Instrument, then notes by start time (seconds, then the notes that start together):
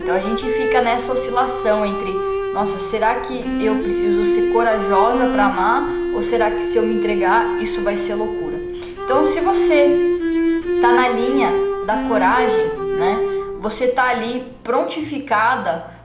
viola
0.00 F#4
0.21 G4
0.41 A4
0.85 G4
3.42 C4
3.81 F4
4.69 G4
5.10 C4
5.53 F4
8.96 G4
9.37 F4
10.20 E4
10.64 F4
11.04 G4
11.90 C4
12.34 A4
12.76 G4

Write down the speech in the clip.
Então a gente fica nessa oscilação entre, nossa, será que eu preciso ser corajosa para amar ou será que se eu me entregar isso vai ser loucura? Então se você tá na linha da coragem, né? Você tá ali prontificada